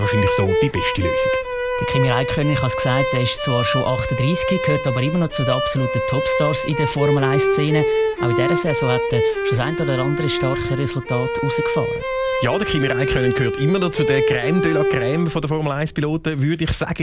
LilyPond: \new Staff \with { instrumentName = "violin" } { \time 4/4 \tempo 4 = 125 b'4 a'8 b'8 c''4 b'4~ | b'4 c''2 d''4 | c''2. d''4 | c''2 ais'8 a'8 g'4 |
a'4 f'4 ais'4 a'8 g'8 | f'2. ais'4~ | ais'4 c''4 g'2~ | g'4 a'4 g'2 | }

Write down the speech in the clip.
wahrscheinlich so die beste Lösung. Der Kimi Räikkönen, ich habe es gesagt, der ist zwar schon 38, gehört aber immer noch zu den absoluten Topstars in der Formel 1-Szene. Auch in dieser Saison hat er schon ein oder andere starke Resultat rausgefahren. Ja, der Kimi Räikkönen gehört immer noch zu der Crème de la Crème von der Formel 1 Piloten, würde ich sagen.